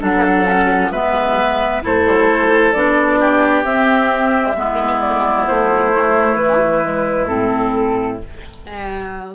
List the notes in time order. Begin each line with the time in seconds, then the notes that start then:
0.00 F#3 D4 A4 F#5
0.46 C#4
0.90 G#3 B3 B4 E5
1.82 A3 E4 A4 C5
2.72 B3 D4 D5
3.20 G4
3.63 C4 E5
4.55 G#3 B3 E4
5.00 D5
5.47 A3 C5
5.93 A3
6.35 E3 B4
6.83 G#3
7.27 A2 C4 A4